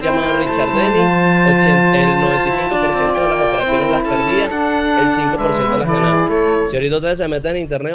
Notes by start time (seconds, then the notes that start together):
0.00 C4 E4 C5 G5
0.23 A#3
0.45 A3 A5
0.72 G3
0.92 F3 F4
2.26 F4
2.48 E4
2.70 D4 D5
2.93 C4
3.13 A#3 G5
3.59 C4 E4 C5
3.80 A#4
4.03 C#4 A4 A5
4.47 D4 F#5
5.37 G#3 B4 E5
5.60 B3
5.82 E3 E4 D5
5.88 A4
6.08 G#4
6.29 A3 A4 C#5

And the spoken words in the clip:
llamado Richard Dennis, 80 el 95% de las operaciones las perdía, el 5% las ganaba. Si ahorita ustedes se meten en internet